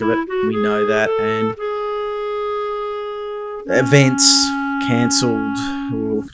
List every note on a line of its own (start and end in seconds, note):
0.00 0.26 E4
0.26 0.51 F#4
0.51 1.02 G#4
1.02 1.55 A4
1.57 3.65 G#4
3.65 6.26 C#4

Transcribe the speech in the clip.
of it. We know that, and events cancelled. We'll look